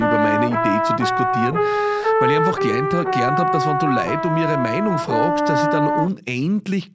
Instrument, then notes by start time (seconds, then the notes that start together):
trombone
0.00 D4
0.51 E4
1.00 F#4
1.54 G#4
2.03 A4
2.56 G4
3.05 F#4
4.06 E4
5.09 D4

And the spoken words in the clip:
über meine Idee zu diskutieren, weil ich einfach gelernt, gelernt habe, dass wenn du Leute um ihre Meinung fragst, dass sie dann unendlich